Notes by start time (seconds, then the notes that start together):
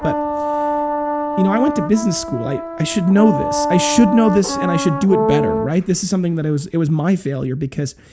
0.00 D4
1.91 E4
3.14 D4
4.47 C#4
5.06 A3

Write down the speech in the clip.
But you know i went to business school. I i should know this. I should know this and i should do it better right? This is something that it was it was my failure because